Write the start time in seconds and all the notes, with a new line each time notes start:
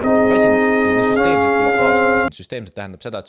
0.00 C4 D#4 G#4 D#5
1.15 C#4 F5
1.74 C4